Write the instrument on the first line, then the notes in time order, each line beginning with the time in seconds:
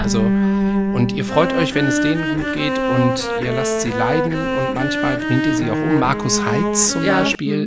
cello
0.01 G3
1.28 C4
1.73 D4
2.15 D#4
2.41 D4
2.57 C4
3.20 A#3
3.44 A3
3.88 B3
4.33 C4
4.76 D4
5.20 D#4
5.61 D#3
6.05 G#3
6.88 C#4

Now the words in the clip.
Also und ihr freut euch, wenn es denen gut geht und ihr lasst sie leiden und manchmal bringt ihr sie auch um. Markus Heitz zum ja, Beispiel.